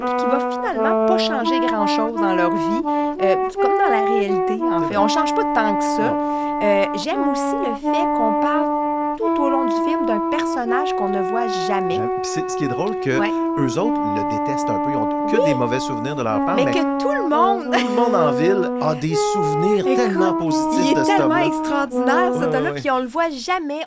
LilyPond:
\new Staff \with { instrumentName = "saxophone" } { \time 4/4 \tempo 4 = 85 b4 a4 e'8 d'8 e'4 | d'8 fis'8 g'4 fis'8 e'8 d'4~ | d'2 cis'4 d'4~ | d'4 e'2 fis'4~ |
fis'2~ fis'8 e'4 d'8~ | d'2. cis'4~ | cis'8 ais8 b2 gis'4 | fis'8 e'8 dis'2 b4 | }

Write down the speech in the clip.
puis qui va finalement pas changer grand-chose dans leur vie, euh, comme dans la réalité, en fait. vrai. On change pas tant que ça. Euh, J'aime aussi le fait qu'on parle tout au long du film d'un personnage qu'on ne voit jamais. C'est- ce qui est drôle, que Ouais. eux autres le détestent un peu. Ils ont que Oui. des mauvais souvenirs de leur père, mais mais, que tout le monde tout le monde en ville a des souvenirs Écoute, tellement positifs Il est de tellement extraordinaire, cet ouais, homme-là, ouais. puis on le voit jamais.